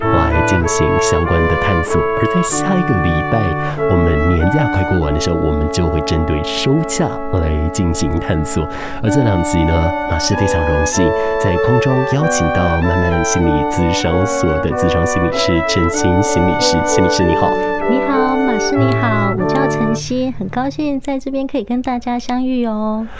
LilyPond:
<<
  \new Staff \with { instrumentName = "trumpet" } { \time 4/4 \tempo 4 = 96 a'8 b'8 cis''4 d''4 cis''4 | d''2 e''4 fis''4 | e''1~ | e''2~ e''8 fis''4.~ |
fis''8 gis''4 a''2 g''8~ | g''8 a''8 g''8 fis''2 d''8~ | d''8 e''4 fis''2 a''8~ | a''8 e''8 fis''4 e''4 d''4 | }
  \new Staff \with { instrumentName = "horn" } { \time 4/4 e'4 a'4 b'4 a'4~ | a'1~ | a'1~ | a'1~ |
a'8 b'4 cis''2 d''8~ | d''8 a'4. b'8 cis''4 b'8~ | b'4 a'4. b'4 a'8~ | a'8 b'8 a'8 g'4 fis'4. | }
  \new Staff \with { instrumentName = "trombone" } { \time 4/4 cis'8 d'8 e'4 f'4 e'4 | fis'2 cis'4 d'4 | cis'1~ | cis'2~ cis'8 d'4.~ |
d'4. e'4 a'8 g'8 fis'8~ | fis'8 e'4 d'4 cis'4 fis'8~ | fis'8 e'4 d'2~ d'8~ | d'2 cis'4 a4 | }
  \new Staff \with { instrumentName = "tuba" } { \time 4/4 a,4 a4 gis4 a4 | d2 a4 d'4 | a1~ | a2~ a8 d'4 cis'8~ |
cis'8 b4 a2 b8~ | b8 cis'4 d'4 ais4 b8~ | b8 cis'4 d'8 cis'8 b8 a8 g8 | fis8 g8 a4 a,4 d4 | }
>>